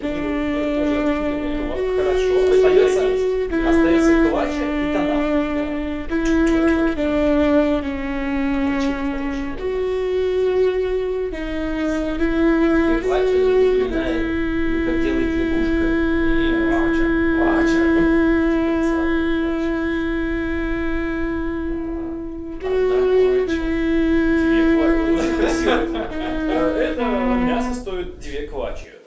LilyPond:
\new Staff \with { instrumentName = "viola" } { \time 4/4 \tempo 4 = 69 d'2 fis'2 | e'4 d'2 e'4 | d'4 cis'2 fis'4~ | fis'4 dis'4 e'4 fis'4 |
e'1~ | e'1~ | e'2 fis'4 e'4~ | e'2 dis'4 b4 | }